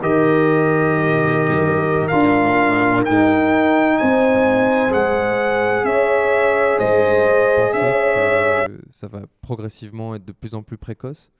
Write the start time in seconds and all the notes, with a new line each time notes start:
0.00 D#3 G4 A#4 D#5
2.07 D4 F4 F5
3.04 D#4 G5
3.97 C4 C5 G#5
4.89 G#3 G#4 F#5
5.84 C#4 C#5 E5
6.78 G#3 C5 D#5
7.73 C#4 C#5 E5